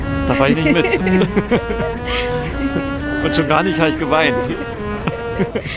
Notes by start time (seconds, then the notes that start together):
0.02 C#4
0.51 A#3
1.00 F#3
1.25 G#3
1.50 A#3
1.97 B3
2.52 C#4
3.00 D4
3.48 D#4
3.99 B3
4.52 A#3
4.76 G#3
5.01 A#3